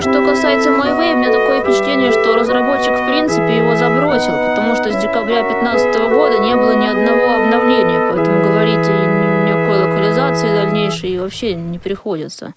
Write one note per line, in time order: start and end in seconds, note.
0.00 0.83 C4
0.00 0.83 E4
0.00 0.41 G4
0.00 0.82 E5
0.43 0.82 A4
0.82 1.24 B3
0.82 1.64 F#4
0.82 5.28 B4
0.82 1.63 D#5
1.24 1.64 A3
1.63 2.04 G3
1.63 2.45 G4
1.63 2.44 E5
2.06 2.47 A3
2.45 3.26 B3
2.45 3.27 F#4
2.45 3.27 D#5
3.26 4.07 E3
3.26 4.08 G#4
3.26 4.08 E5
4.08 4.89 B3
4.08 4.89 D#4
4.08 4.89 F#5
4.89 5.70 C#4
4.89 5.30 E4
4.89 6.51 E5
5.28 5.70 F#4
5.28 5.69 A#4
5.70 6.07 B3
5.70 6.10 G#4
5.70 10.98 B4
6.07 6.48 A3
6.07 6.91 F#4
6.51 8.12 B3
6.51 8.14 D#5
6.92 7.31 G#4
7.31 8.12 A4
8.12 10.96 E3
8.12 10.99 G#4
8.12 10.99 E5